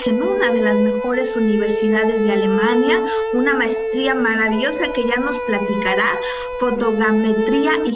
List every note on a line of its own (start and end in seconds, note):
0.00 1.12 B4
1.12 4.51 A4
4.51 6.77 B4
6.80 7.90 A4